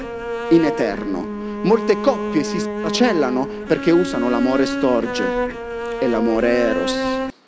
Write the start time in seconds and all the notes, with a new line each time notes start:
0.00 A#3
0.95 G#3
3.66 C#4
5.04 B3
5.51 A#3
6.40 C4